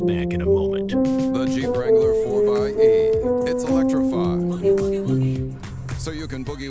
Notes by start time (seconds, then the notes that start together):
0.00 F3
0.44 G3
0.91 C4
1.63 B3
1.84 A3
2.28 G#3
2.76 A3
3.22 B3
3.66 C4
4.12 F3
4.62 G3
5.05 C3